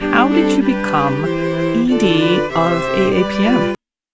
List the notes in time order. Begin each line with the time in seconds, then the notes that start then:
0.00 G3 B3 D4 G4
0.30 C4 A4
0.60 D4 G4 B4
1.24 E3 E4 C5
1.86 D3 F4 A4 D5
2.20 B4
2.49 C3 G4 C5 E5
3.11 G3 B4 D5
3.45 F4